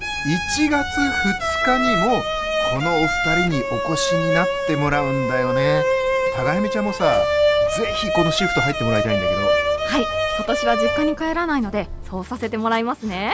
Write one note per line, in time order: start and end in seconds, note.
0.00 0.70 G#5
0.70 1.40 F#5
1.40 2.08 E5
2.08 2.78 D#5
2.79 3.49 F5
3.50 4.90 C#5
4.91 6.99 C5
6.99 7.68 D5
7.68 8.38 D#5
8.38 8.72 F5
8.72 9.07 D#5
9.08 9.77 D5
9.77 10.47 D#5
10.47 11.17 D5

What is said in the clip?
1月2日にも このお二人にお越しになってもらうんだよね。高闇ちゃんもさぜひこのシフト入ってもらいたいんだけどはい。今年は実家に帰らないのでそうさせてもらいますね。